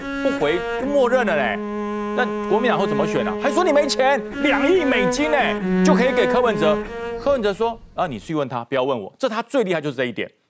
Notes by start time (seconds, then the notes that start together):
0.00 C#4
0.41 A#3
0.83 G#3
4.33 C#4
4.76 B3
5.18 A#3
5.40 G#3
5.61 F#3
6.02 B3
6.43 G#3
6.85 A#3